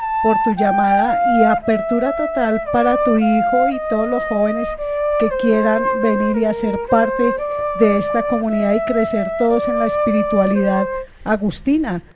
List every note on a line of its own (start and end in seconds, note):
0.00 0.53 A5
0.56 1.06 G5
1.06 1.59 F5
1.61 2.66 E5
2.66 3.18 D5
3.20 3.71 F5
3.71 4.76 D#5
4.77 5.30 D5
5.30 6.33 C5
6.33 6.86 A#4
6.88 7.37 C5
7.37 8.43 D5
8.46 9.49 E5
9.49 10.54 D5
10.54 11.06 C5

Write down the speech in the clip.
por tu llamada y apertura total para tu hijo y todos los jóvenes que quieran venir y hacer parte de esta comunidad y crecer todos en la espiritualidad agustina.